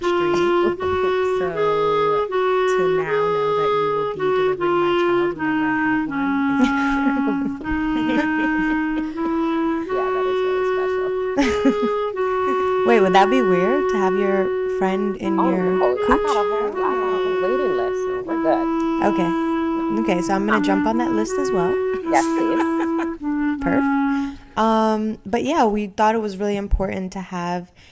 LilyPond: \new Staff \with { instrumentName = "clarinet" } { \time 4/4 \tempo 4 = 79 f'4 fis'4 gis'4 fis'4 | gis'4. fis'8 f'4 dis'4 | cis'2 dis'2 | e'4 fis'2 gis'4 |
fis'1 | e'8 fis'8 gis'4 fis'2 | e'2. d'8 e'8 | fis'4 e'4. d'8 cis'4 | }